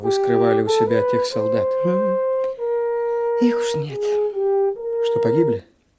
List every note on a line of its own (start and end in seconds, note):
0.02 0.65 G4
0.65 0.87 A4
0.87 1.30 B4
1.31 2.58 C5
2.58 3.87 A#4
3.89 4.32 G#4
4.32 4.75 G4
4.75 5.60 A#4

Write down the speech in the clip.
вы скрывали у себя тех солдат. Их уж нет. Что, погибли?